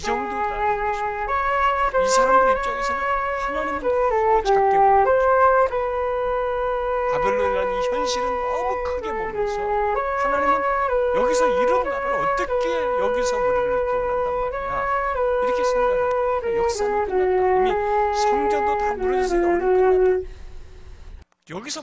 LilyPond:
\new Staff \with { instrumentName = "flute" } { \time 4/4 \tempo 4 = 95 gis'2 cis''4 c''4 | cis''2 b'8 a'8 g'4 | c''4 b'2.~ | b'2~ b'16 a'8 gis'4 cis''16~ |
cis''4~ cis''16 b'4. cis''4 b'16~ | b'2. cis''4 | b'2 ais'8 gis'8 fis'4 | gis'2 fis'8 f'8 fis'4 | }